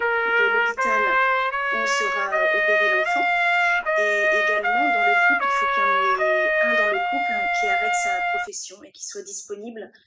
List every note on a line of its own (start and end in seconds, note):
0.00 0.76 A#4
0.77 1.51 C5
1.51 2.28 C#5
2.31 3.05 D#5
3.05 3.82 F5
3.85 4.62 D#5
4.63 5.40 F5
5.40 6.16 C#5
6.18 6.93 D#5
6.93 8.47 F5